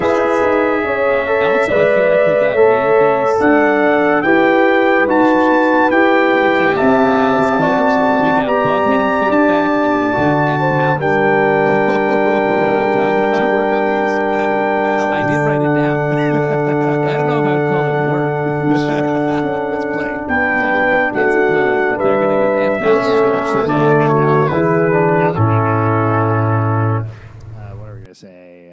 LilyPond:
<<
  \new Staff \with { instrumentName = "trumpet" } { \time 4/4 \tempo 4 = 71 e''1 | fis''4 g''4 a''4 g''4 | a''2 ais''4 a''4~ | a''4 g''2.~ |
g''2~ g''8 fis''4.~ | fis''1 | g''4 fis''4 e''2 | d''8 cis''8 b'4 a'2 | }
  \new Staff \with { instrumentName = "horn" } { \time 4/4 b'4 cis''4 d''4 cis''4 | d''4 b'2. | e''4 d''2.~ | d''8 c''8 ais'2.~ |
ais'2 a'2~ | a'1 | b'4 fis'4 b'4 a'4~ | a'8 fis'8 gis'4 e'2 | }
  \new Staff \with { instrumentName = "trombone" } { \time 4/4 gis'4. a'8 b'4 a'4~ | a'4 g'4 fis'4 g'4~ | g'4 fis'4 g'2 | fis'4 d'2.~ |
d'1~ | d'1~ | d'2. cis'4 | a4 e'8 d'8 cis'2 | }
  \new Staff \with { instrumentName = "tuba" } { \time 4/4 e'8 dis'8 cis'4 gis4 a4 | d'4 e'4 dis'4 e'4 | c'2 b8 c'8 d'4 | d4 g2.~ |
g2 d2~ | d2 d'4 cis'4 | b4 a4 g4 a4 | d4 e4 a,2 | }
>>